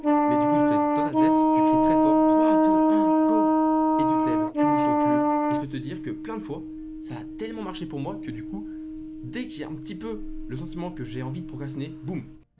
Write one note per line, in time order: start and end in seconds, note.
0.00 1.10 D4
1.10 4.50 D#4
4.51 5.62 D4
5.62 12.42 D#4